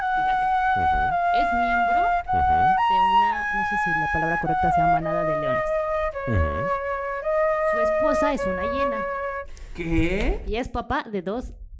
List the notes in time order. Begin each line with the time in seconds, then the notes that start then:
0.00 F#5
1.11 F5
2.26 F#5
2.77 A#5
3.32 G#5
4.44 F#5
4.71 F5
5.01 D#5
6.12 C#5
7.22 D#5
8.36 C#5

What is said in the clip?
Fíjate. Es miembro de una, no sé si la palabra correcta sea manada de leones. Su esposa es una hiena ¿Qué? y es papá de dos